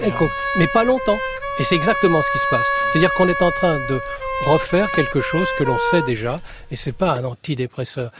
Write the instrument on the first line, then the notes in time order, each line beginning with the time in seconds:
oboe
0.00 C#5
0.95 C5
1.40 C#5
4.19 C5
4.67 C#5
5.16 C5
5.63 A#4